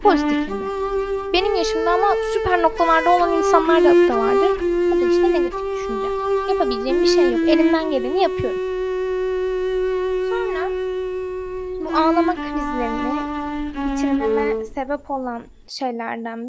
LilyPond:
\new Staff \with { instrumentName = "viola" } { \time 4/4 \tempo 4 = 131 d'4 g'2 a'4~ | a'2 b'4 g'4 | f'4 g'4 f'2 | g'2. f'4 |
e'4 fis'2.~ | fis'1~ | fis'2 e'4 d'4~ | d'2 cis'4 a4 | }